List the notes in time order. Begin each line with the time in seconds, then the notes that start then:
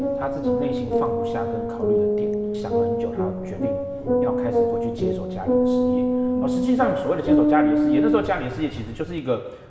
0.00 C#4
0.44 B3
0.90 A#3
1.79 G#3
2.70 A#3
3.15 F#3
3.59 C#4
4.07 B3
4.52 A#3
4.99 F#3
5.46 B3
6.78 C#4
7.26 D4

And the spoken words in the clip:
他自己内心放不下跟考虑的点，想了很久，他决定。要开始回去接手家里的事业，而实际上所谓的接手家里的事业，那时候家里的事业其实就是一个